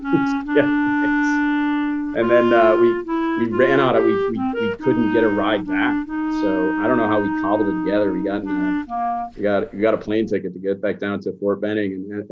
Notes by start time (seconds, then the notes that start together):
0.00 C#4
0.44 D4
2.18 F4
3.04 E4
3.49 F4
3.91 G4
4.32 C4
4.53 A#4
4.79 D#4
5.63 D4
6.05 D#4
8.42 D4
8.86 A#3